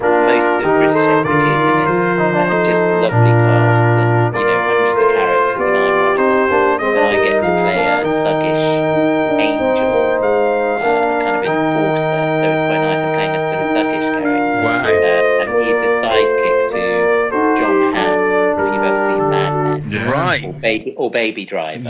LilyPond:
<<
  \new Staff \with { instrumentName = "trumpet" } { \time 4/4 \tempo 4 = 97 ais'4. c''8 d''4 c''4~ | c''4 ais'2 d''4 | c''4 d''4 c''4 dis''4 | f''4 g''2.~ |
g''8 f''2 g''4.~ | g''2. f''4 | dis''4 d''4 c''4 d''4 | c''4 d''4 ais'4 a'4 | }
  \new Staff \with { instrumentName = "horn" } { \time 4/4 f'4 g'8 a'8 ais'2 | a'4 f'2 ais'4~ | ais'8 c''8 g'2 c''8 ais'8 | gis'8 ais'2. c''8~ |
c''4. ais'2~ ais'8~ | ais'1 | c''4 ais'4 c''4 ais'4 | a'8 g'8 a'4 g'4. fis'8 | }
  \new Staff \with { instrumentName = "trombone" } { \time 4/4 d'4 dis'4 f'4. dis'16 d'16 | dis'4 d'2 f'4~ | f'2 dis'8 d'8 c'16 d'16 dis'8~ | dis'8 d'8 dis'2.~ |
dis'4. d'4 dis'4.~ | dis'2. f'4~ | f'1 | fis'8 g'8 d'2. | }
  \new Staff \with { instrumentName = "tuba" } { \time 4/4 ais4 dis4 d8 dis8 f4~ | f4 ais,2 ais4 | a4 b4 c'8 ais8 gis8 g8 | f8 ais8 dis4. dis'8 d'8 c'8 |
ais8 gis4 ais4 dis4.~ | dis2 dis'4 d'4 | a4 ais4 a4 ais4 | dis'4 fis4 g4 d4 | }
>>